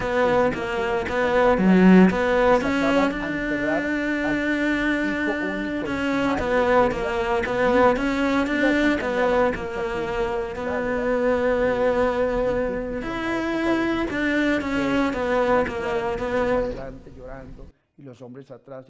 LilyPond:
\new Staff \with { instrumentName = "cello" } { \time 4/4 \tempo 4 = 115 b4 ais4 b4 fis4 | b4 cis'4 d'2~ | d'2.~ d'16 cis'8.~ | cis'16 b4 ais4 b4 cis'8.~ |
cis'16 d'4 b4 ais4.~ ais16~ | ais16 b2.~ b8.~ | b4 e'2 d'4 | cis'4 b4 ais4 b4 | }